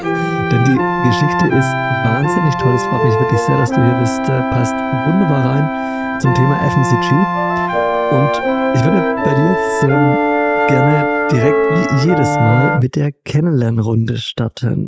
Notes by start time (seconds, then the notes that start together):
0.00 E3 G4 C5 G5
0.75 F3 F4 A5
1.48 C3 E4 G5
2.22 F3 F4 A5
2.59 G3
2.96 A3
3.31 A#3
3.66 C4 E4 G5
6.23 F3 F4 A5
7.34 D5
7.49 E5
7.68 A#3 D5 G5
8.41 C4 E4 C5
8.83 A#4
9.16 C#4 A4 A5
9.88 D4 F5
11.32 A3 E5
11.39 C#4
12.07 D3 D4 F5
12.45 B4